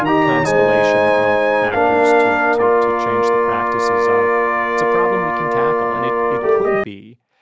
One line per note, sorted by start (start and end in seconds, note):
0.00 0.43 D#3
0.00 0.25 D#5
0.00 0.45 A#5
0.07 0.44 G4
0.25 0.46 C#5
0.44 1.73 G#3
0.44 1.71 D#4
0.44 1.73 C5
0.44 1.71 G#5
1.71 6.41 A#3
1.71 2.59 D4
1.71 6.84 A#4
1.71 2.56 F5
2.58 6.41 F4
2.58 6.62 D5
6.41 6.62 A3
6.41 6.84 G4
6.62 6.84 G3
6.62 6.84 D#5